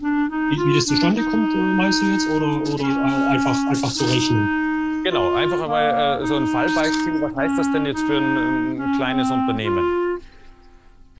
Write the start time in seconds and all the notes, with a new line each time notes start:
0.00 D4
0.28 D#4
0.56 F4
0.84 D4
1.14 D#4
2.79 C#4
3.94 D#4
5.07 F4
5.63 A#3
6.18 D#4
7.33 C#4
7.90 D#4
8.75 C#4
9.03 C4
9.62 F4